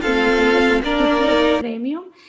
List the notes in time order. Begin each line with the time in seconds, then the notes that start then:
0.00 C4 F4 A4 F5
0.83 A#3 D4 A#4 D5
1.21 D#4